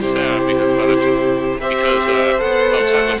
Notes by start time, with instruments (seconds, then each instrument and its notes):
0.00 cello C3, viola E4, violin G4 C5
1.60 cello C4, viola G4, violin C5 E5
2.38 cello B3, viola A4, violin F#5
2.78 cello A3